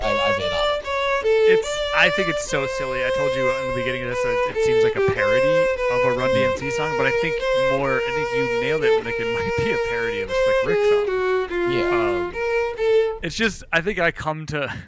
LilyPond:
\new Staff \with { instrumentName = "violin" } { \time 4/4 \tempo 4 = 146 cis''4 d''4 cis''4 a'4 | d''2 c''2~ | c''2 b'4 a'4 | g'8 c''4. b'4 c''4 |
ais'2 c''4 ais'4~ | ais'4. a'8 ais'2~ | ais'4 c''4 gis'4 fis'4 | f'2 ais'4 a'4 | }